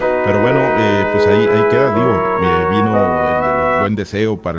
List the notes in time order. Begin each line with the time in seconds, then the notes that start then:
0.00 B3 D#4 F#4 B4
0.49 A#3
0.97 G#3 G#4
1.44 E4
1.92 F#3 A#4 C#5
2.43 F#4
2.91 B3 B4 D#5
3.41 E5